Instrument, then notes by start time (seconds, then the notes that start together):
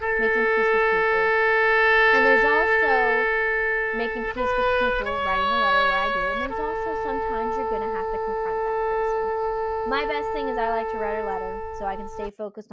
oboe
0.00 A4
4.36 B4
5.05 C#5
6.49 A4